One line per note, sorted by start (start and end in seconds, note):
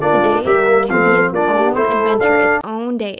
0.00 0.21 A#3
0.00 0.44 D4
0.00 0.42 F4
0.00 0.44 D5
0.21 0.32 A3
0.32 0.43 A#3
0.42 0.89 G3
0.42 0.66 G4
0.42 0.86 A#4
0.42 0.89 E5
0.66 0.88 A#3
0.89 1.31 F3
0.89 1.34 C4
0.89 1.32 A4
0.89 1.33 F5
1.31 1.75 A#3
1.31 1.76 D4
1.31 1.54 F4
1.31 1.75 D5
1.56 1.75 G4
1.75 2.20 A3
1.75 2.19 E4
1.75 2.61 A4
1.75 2.18 C5
2.19 2.61 D4
2.19 2.61 F5